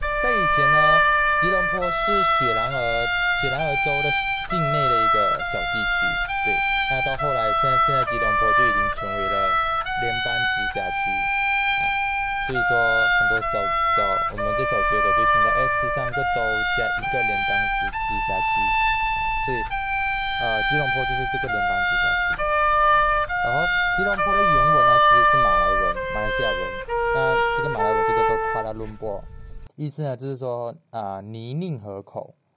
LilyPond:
\new Staff \with { instrumentName = "oboe" } { \time 4/4 \tempo 4 = 67 d''2 e''4 f''4 | g''4 e''4 f''4 g''4 | e''4 d''4 e''4 fis''4 | g''2 f''4 e''4 |
d''2 f''4 g''4 | a''2 g''2 | f''4 d''4 f''4 d''4~ | d''4 c''4 ais'4 a'4 | }